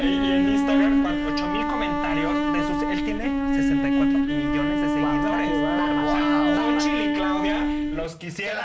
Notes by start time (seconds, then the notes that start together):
0.00 C#4
1.06 D4
3.22 C#4
4.27 D4